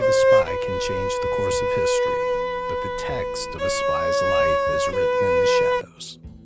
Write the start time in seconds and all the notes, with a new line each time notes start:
0.00 C5
0.46 B4
3.58 C#5
4.92 B4